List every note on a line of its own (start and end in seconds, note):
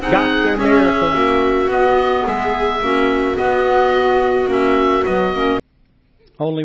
0.00 0.56 C4
0.00 0.56 D#4
0.00 1.13 G#4
0.00 0.57 F#5
0.56 1.68 C#4
0.56 1.14 C#4
0.56 1.71 E5
1.13 1.67 A#3
1.13 2.25 F#4
1.67 2.23 B3
1.67 2.81 B3
1.67 2.26 D#5
2.26 2.81 G#3
2.26 2.82 G#4
2.26 3.37 E5
2.81 3.37 A#3
2.81 3.35 C#4
2.81 5.60 F#4
3.35 4.47 B3
3.35 4.49 D#5
4.47 5.03 A#3
4.47 5.03 C#4
4.47 5.04 E5
5.04 5.34 F#3
5.04 5.34 B3
5.04 5.60 D#5
5.34 5.60 A#3
5.34 5.60 C#4